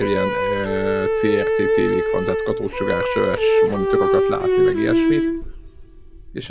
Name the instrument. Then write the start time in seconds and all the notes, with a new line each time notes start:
viola
0.00 B4
0.64 A4
2.72 B4
3.37 A4
3.73 G4
4.40 F#4
4.74 E4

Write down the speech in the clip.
ilyen e, CRT tévék van, tehát katócsugárcsöves monitorokat látni, meg ilyesmit, és